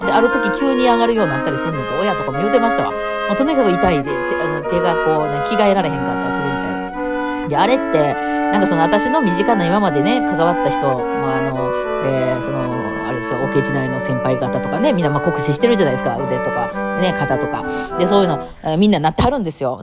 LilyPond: <<
  \new Staff \with { instrumentName = "flute" } { \time 4/4 \tempo 4 = 104 ais'8 c''8 cis''4 dis''2 | f''4 dis''4 f''4 cis''4 | dis''4 f''4 fis''2~ | fis''4 e''4 fis''4 a''4~ |
a''8 g''8 fis''4 g''4 fis''8 e''8 | d''4 e''8 d''8 cis''2 | d''4 b'4 a'4 b'8 c''8 | d''4 b'4 a'4 g'4 | }
  \new Staff \with { instrumentName = "oboe" } { \time 4/4 f'4 ais'4 gis'8 ais'8 c''4 | cis''4 c''4 cis''4 gis'4 | ais'4 b'4 ais'2 | b'4 a'2.~ |
a'2 b'4 cis''4 | b'2 a'2~ | a'4 g'4 fis'4 g'4 | a'4 g'4. fis'8 e'4 | }
  \new Staff \with { instrumentName = "clarinet" } { \time 4/4 cis'8 dis'8 f'4 dis'4 gis'4~ | gis'2. f'4 | fis'4 gis'4 cis'2 | d'4 e'4 d'2 |
e'4 d'2 cis'4 | fis'4 e'2. | d'1~ | d'2~ d'8 c'8 b4 | }
  \new Staff \with { instrumentName = "bassoon" } { \time 4/4 ais2 c'4 gis4 | cis'4 gis4 cis'4 b4 | ais4 gis4 fis2 | b4 cis'4 d'2 |
cis'4 d'4 b4 ais4 | b8 a8 gis4 a4~ a16 g8. | fis4 g4 d4 g4 | fis4 g4 d4 e4 | }
>>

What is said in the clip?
で、ある時急に上がるようになったりすんねんって、親とかも言うてましたわ。もうとにかく痛いで、手あの手がこう、ね、着替えられへんかったりするみたいな。で、あれって、なんかその私の身近な今までね、関わった人、まあ、あの、えー、その、あれですよ、オケ時代の先輩方とかね、みんなまあ酷使してるじゃないですか、腕とか、ね、肩とか。で、そういうの、えー、みんななってはるんですよ。